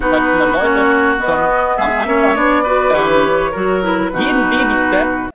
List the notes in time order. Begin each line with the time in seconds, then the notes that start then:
0.00 B3 D#4 F#4 B4
0.56 A#3 C#4 C#5
1.17 B3 D#5
1.76 G#3 G#4 E5
2.05 A#3 C#4 C#5
2.35 B3 D4 D5
2.63 F#4 B4
2.93 E3 G4 C#5
3.51 F#3 F#4 A#4
3.82 E4 B4
4.11 B2 D#4 F#4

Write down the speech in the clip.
Das heißt, wenn man Leute schon am Anfang ähm, jeden Baby-Step